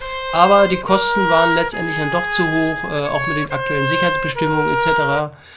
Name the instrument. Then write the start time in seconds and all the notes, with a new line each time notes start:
oboe
0.00 C5
0.87 A#4
1.72 G#4
3.03 C#5
3.49 C5
4.35 A#4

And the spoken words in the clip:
aber die Kosten waren letztendlich dann doch zu hoch, äh, auch mit den aktuellen Sicherheitsbestimmungen etc.